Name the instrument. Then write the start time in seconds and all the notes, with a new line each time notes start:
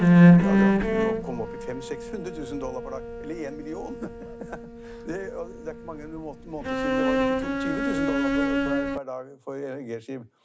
cello
0.00 F3
0.41 G3
0.81 A3
1.19 A#3
6.64 C4
7.42 C#4